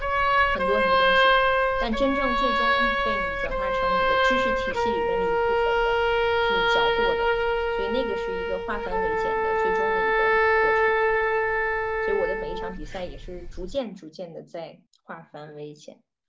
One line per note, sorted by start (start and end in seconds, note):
0.00 0.58 C#5
0.58 1.86 C5
1.91 3.49 C#5
3.49 4.74 C5
4.74 8.89 A#4
8.91 12.74 A4